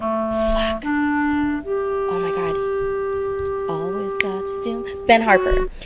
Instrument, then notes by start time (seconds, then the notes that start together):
clarinet
0.00 A3
0.83 D4
1.62 G4
5.26 F#4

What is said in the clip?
Fuck. Oh my God. Always got steal. Ben Harper.